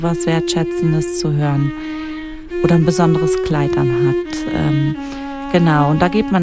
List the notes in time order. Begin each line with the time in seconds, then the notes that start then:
0.03 F4
1.40 D#4
2.50 F4
2.81 F#4
3.54 F4
4.25 D#4
4.94 C#4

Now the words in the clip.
was Wertschätzendes zu hören. Oder ein besonderes Kleid anhat. Ähm, Genau, und da geht man